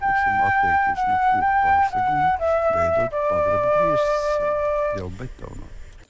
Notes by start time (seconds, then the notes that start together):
0.00 G5
0.94 F#5
1.41 G5
1.90 F#5
2.38 E5
3.11 D5